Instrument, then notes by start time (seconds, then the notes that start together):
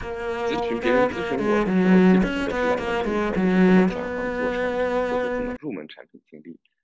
cello
0.01 A#3
0.82 B3
1.11 A#3
1.38 G#3
1.66 F#3
2.23 C#4
2.50 B3
2.78 A#3
3.04 G#3
3.36 F#3
3.88 B3